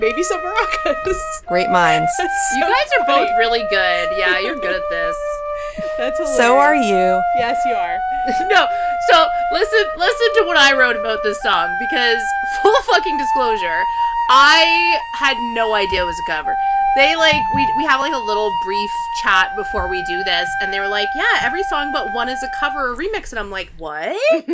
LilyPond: \new Staff \with { instrumentName = "flute" } { \time 4/4 \tempo 4 = 84 dis''2 f''4 g''4 | f''4 dis''4 d''2 | dis''4 f''2 fis''4 | f''4. dis''8 d''2 |
g''2 a''4 ais''4 | a''4 ais''2 g''4 | a''4 ais''2 g''4~ | g''1 | }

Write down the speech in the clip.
maybe some maracas." Great minds. So you guys are funny. both really good. Yeah, you're good at this. That's hilarious. So are you. Yes, you are. no, so listen, listen to what I wrote about this song because full fucking disclosure, I had no idea it was a cover. They like we we have like a little brief chat before we do this, and they were like, "Yeah, every song but one is a cover or remix," and I'm like, "What?"